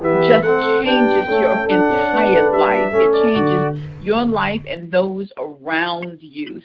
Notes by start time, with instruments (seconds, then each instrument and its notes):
0.00 tuba E3, trombone B3, horn G4, trumpet E5
0.41 tuba A3, trombone C4, horn A4, trumpet F#5
0.84 tuba B3, trombone D4, horn G4, trumpet G5
1.25 trombone A3, tuba C#4, horn A4
1.67 tuba D4, trombone D4, trumpet F#5
1.90 tuba C#4
2.10 tuba B3, horn B4
2.33 tuba A3
2.52 tuba G3, trumpet E5
2.91 tuba A3, trombone C#4, horn A4
3.12 trumpet D5
3.33 tuba D3, trombone F#4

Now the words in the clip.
just changes your entire life. It changes your life and those around you.